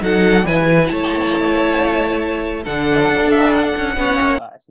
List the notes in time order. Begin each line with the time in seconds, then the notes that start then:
0.00 F#3 D#4 A4 F#5
0.45 E3 E4 B4 G#5
0.87 A3 C#5 A5
2.63 D3 D4 A4 F#5
3.09 D4
3.30 E5
3.54 F#5
3.76 C#4
3.96 B3 C#4 C#5
4.21 A#3